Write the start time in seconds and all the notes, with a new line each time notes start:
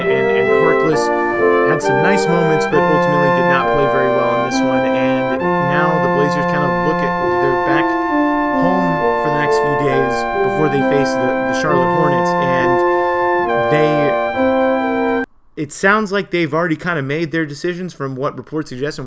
0.00 G3 A#3 G4 E5
0.44 A3 C4
0.89 A#3 D4 F4 D5
1.38 A3 C4
1.79 G3 D4 A#4 G5
2.26 E4
2.71 F3 F4 C5 A5
3.58 A#3 D5 G5
4.50 C4 E4 C5
5.38 F3 F4 A5
7.22 F4
7.64 E4
8.09 D4 D5
8.52 C4
9.00 A#3
9.43 A3
9.88 A#3 G5
10.33 G3
10.76 C4 E4 C5
11.65 F3 F4 A5
12.59 F4
13.45 A#3 D5 G5
14.33 C4 E4 C5
14.80 A#4